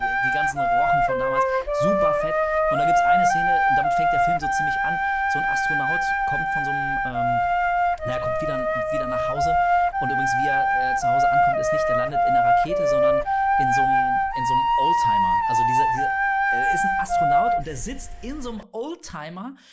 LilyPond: \new Staff \with { instrumentName = "flute" } { \time 4/4 \tempo 4 = 109 g''4 f''4 c''4 d''4 | dis''4 f''4 g''4 f''4 | g''1~ | g''4 f''4. dis''4.~ |
dis''4 f''4 g''2 | f''4 dis''4 f''4 d''4 | g''2 ais''2 | a''4 g''2 f''4 | }